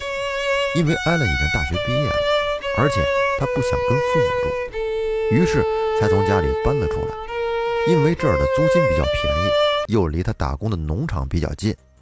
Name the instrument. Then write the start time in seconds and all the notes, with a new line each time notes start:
violin
0.00 C#5
0.86 F#5
1.73 D5
2.61 C#5
3.40 B4
4.72 A4
7.27 A#4
8.18 C5
9.03 D5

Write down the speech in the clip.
因为艾伦已经大学毕业了，而且他不想跟父母住，于是才从家里搬了出来。因为这儿的租金比较便宜。又离他打工的农场比较近，